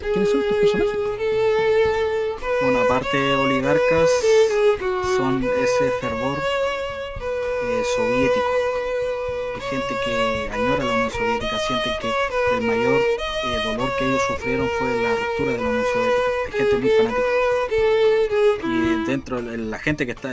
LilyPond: \new Staff \with { instrumentName = "violin" } { \time 4/4 \tempo 4 = 100 gis'2 a'2 | b'4 cis''4 b'4 a'8 gis'8 | fis'4 b'4 cis''2 | b'1 |
cis''4. b'8 cis''8 ais'8 dis''4 | cis''8 b'8 ais'4 dis''4 cis''4 | ais'2 b'4. gis'8 | a'8 b'4 a'4 gis'8 e'4 | }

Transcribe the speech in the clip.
quiénes son estos personajes? Bueno, aparte oligarcas, son ese fervor eh, soviético. De gente que añora la Unión Soviética, sienten que el mayor eh, dolor que ellos sufrieron fue la ruptura de la Unión Soviética. Hay gente muy fanática. Y dentro, la gente que está